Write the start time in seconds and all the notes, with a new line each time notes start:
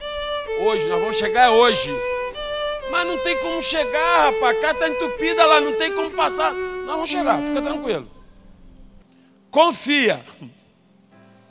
0.00 D5
0.46 A4
1.38 D5
1.63 C5
1.85 B4
2.34 D5
2.80 C5
3.75 B4
4.21 A4
4.70 B4
5.17 A4
5.86 G4
6.12 F#4
7.07 D4